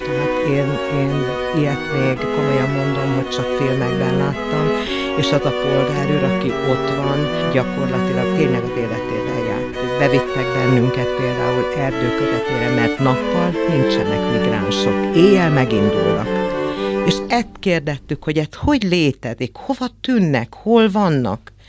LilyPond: <<
  \new Staff \with { instrumentName = "violin" } { \time 4/4 \tempo 4 = 111 b'4 cis''4 dis''4 fis''4 | e''2 dis''2 | e''4 cis''4 d''4 cis''4 | e''4 d''4 cis''2 |
b'2 dis''4 fis''4 | d''2 e''4 fis''4 | e''8 d''8 c''4 d''4 b'4 | e''4 d''4 c''4 b'4 | }
  \new Staff \with { instrumentName = "violin" } { \time 4/4 fis'1 | gis'4 fis'2. | gis'4 fis'2. | g'4 fis'2.~ |
fis'2 b'4 cis''4 | b'2 a'2 | b'4 a'2 g'4~ | g'4 fis'8 g'8 a'8 fis'8 g'4 | }
  \new Staff \with { instrumentName = "viola" } { \time 4/4 dis'4 cis'4 b4. ais8 | b4 cis'4 b4 ais4 | b4 cis'4 b4 ais4~ | ais4 b2 ais4 |
dis'2 fis'2~ | fis'2 e'4 d'4 | b4 e'4 d'2 | c'8 b8 a4 d'2 | }
  \new Staff \with { instrumentName = "cello" } { \time 4/4 b4 ais4 b4 dis4 | gis4 ais4 b4 fis4 | gis4 ais4 b4 fis4 | cis4 d8 e8 fis2 |
b,2 b4 ais4 | b2 cis'4 d'4 | gis4 a8 g8 fis4 g4 | c4 d8 e8 fis8 d8 g4 | }
>>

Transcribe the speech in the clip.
Tehát én, én ilyet még komolyan mondom, hogy csak filmekben láttam, és az a polgárőr, aki ott van, gyakorlatilag tényleg az életével játszik. Bevittek bennünket például erdő közepére, mert nappal nincsenek migránsok, éjjel megindulnak. És ezt kérdettük, hogy ez hogy létezik, hova tűnnek, hol vannak.